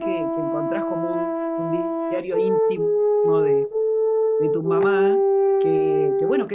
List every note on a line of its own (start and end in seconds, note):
0.00 2.26 E4
2.32 2.75 A4
2.75 3.68 G#4
3.71 4.63 A4
4.63 6.47 G4